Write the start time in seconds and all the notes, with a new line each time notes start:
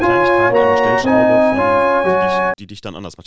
0.00 F4 C#5 G#5
0.49 A#3 F#4 A#5
1.03 C4 D#4 D#5 G#5
1.54 C#4 F4 C#5
2.04 F#3 F#4